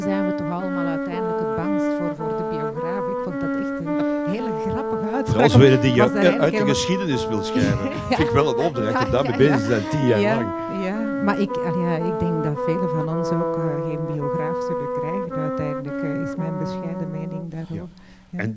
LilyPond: \new Staff \with { instrumentName = "bassoon" } { \time 4/4 \tempo 4 = 110 d'4 cis'4 a4 d'4 | a4 b4 cis'4 d'4 | a2 d'4 cis'4 | b4 a4 gis4 ais4 |
c'4 cis'4 dis'4 e'4 | cis'4 b4 a4 b4 | e2 b2 | c'4 cis'4 fis2 | }